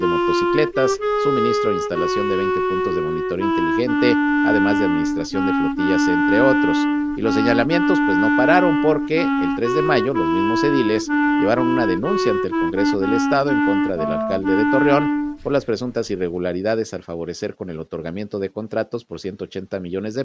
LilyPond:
\new Staff \with { instrumentName = "clarinet" } { \time 4/4 \tempo 4 = 125 f'4. g'8 gis'2 | fis'2. e'4 | d'2. cis'4 | d'2. cis'4 |
d'2. cis'4 | fis'4 e'2 d'4 | e'4 fis'4 e'8 d'8 cis'4 | d'4 a4 d'2 | }